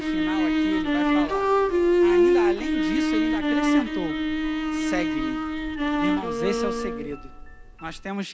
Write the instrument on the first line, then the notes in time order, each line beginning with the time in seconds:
viola
0.00 D#4
0.84 D4
1.29 G4
1.70 F4
2.59 D#4
3.41 D4
3.85 D#4
5.77 D4
6.22 A#3